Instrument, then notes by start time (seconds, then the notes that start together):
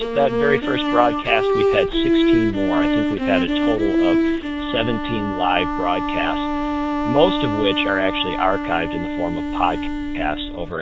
viola
0.00 A#3
0.61 D4
1.25 G4
1.92 E4
2.53 D4
3.18 C4
3.47 D4
3.78 E4
4.42 D4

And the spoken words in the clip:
that very first broadcast, we've had 16 more. I think we've had a total of 17 live broadcasts, most of which are actually archived in the form of podcasts over